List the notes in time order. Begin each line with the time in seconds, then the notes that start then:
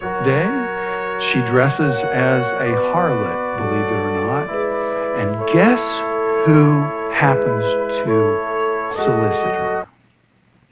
0.00 F#3 F#4 A#4 C#5
1.79 A#3 C#5 F#5
2.65 B3 B4 D5
3.59 F#3 A4
4.46 G#3 E4 B4
5.37 A3 A4 C#5
7.16 G#3 B4
8.04 A3 A4 C#5
8.94 G#3 F#4 D#5
9.41 F#3